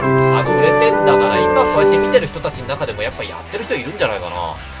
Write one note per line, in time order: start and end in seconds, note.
0.00 0.45 C3
0.00 0.44 E4
0.00 0.45 G4
0.00 0.45 C5
0.45 0.90 F#3
0.45 2.21 D4
0.45 0.87 A4
0.45 0.89 D5
0.87 1.32 G3
0.87 1.30 G4
0.87 1.34 B4
1.32 1.75 F#3
1.32 1.77 A4
1.32 1.77 C5
1.75 2.19 G3
1.75 2.20 G4
1.75 2.21 B4